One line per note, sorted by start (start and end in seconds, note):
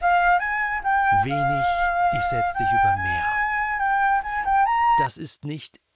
0.01 0.39 F5
0.39 0.81 G#5
0.83 1.26 G5
1.29 2.54 F5
2.54 2.95 G5
2.95 3.79 G#5
3.79 4.21 G5
4.23 4.44 G#5
4.44 4.65 G5
4.65 5.06 A#5